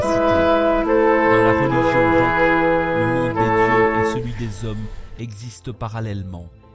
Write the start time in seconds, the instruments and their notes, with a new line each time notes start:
0.00 bassoon G#3, clarinet E4, oboe B4, flute E5
0.84 bassoon A3, oboe A4, flute C5
1.68 bassoon E3, oboe G#4, flute B4
3.34 bassoon A3, oboe A4, flute C#5